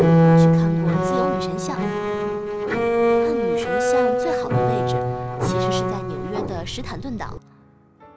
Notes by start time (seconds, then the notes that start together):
0.00 E3
0.91 F#3
1.81 G#3
2.73 A#3
3.64 B3
4.51 B2
5.45 F#3